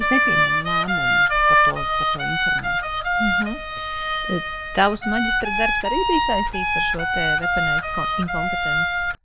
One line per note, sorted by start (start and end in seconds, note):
0.00 0.64 D5
0.64 0.86 D#5
0.87 1.29 F5
1.29 1.73 D5
1.75 2.18 D#5
2.18 2.61 F#5
2.62 2.82 F5
2.82 3.03 D#5
3.03 3.44 F5
3.44 4.97 D#5
5.01 5.44 F#5
5.44 5.84 G#5
5.84 6.49 A#5
6.53 6.96 G#5
6.98 7.41 F#5
7.41 7.82 F5
7.82 8.25 D#5
8.27 9.14 F5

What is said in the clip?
Es nepieņemu lēmumu par to, par to informēt. Mhm. -huh. Tavs maģistra darbs arī bija saistīts ar šo te weaponized inkompetenci?